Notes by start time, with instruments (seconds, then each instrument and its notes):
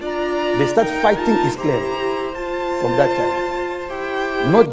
0.00 cello D4, viola F4, violin D5 A#5
0.77 viola D#4, cello D#4, violin A#4 G5
1.16 viola F4, violin A5
1.55 cello E4, viola G4, violin C5 A#5
2.33 cello F4, viola F4, violin A5
3.88 cello E4, viola G4, violin G5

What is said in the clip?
They start fighting his claim from that time. Not